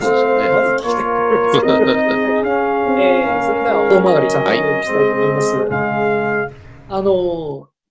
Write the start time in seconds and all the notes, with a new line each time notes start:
0.00 A3 C4 C5 F5
0.82 A#3 F4 A#4 C#5
1.62 C4 D#4 D#5
2.04 G#4
2.42 C#4 F5
2.85 C4
3.24 A#3 A#4
3.67 G#3
4.05 F#3 D#5
4.85 G#3 C4 G#4
5.67 C#3 G#3 F5